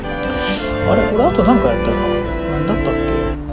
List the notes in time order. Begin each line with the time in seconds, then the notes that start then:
0.00 B3 D4 D5 G5
0.57 A3 C5 F5
1.13 G3 G4 B4 E5
1.67 F4 D5
2.24 C4 E4 E5
2.78 A4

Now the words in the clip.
あれ？俺あと何かやったよな。何だったっけ？